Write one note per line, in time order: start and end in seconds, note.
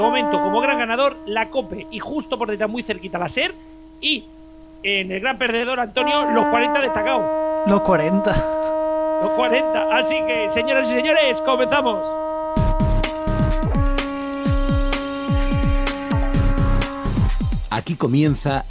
0.00 0.83 D4
0.83 5.96 D#4
5.96 6.81 D4
6.84 13.70 D#4
13.71 17.14 C#4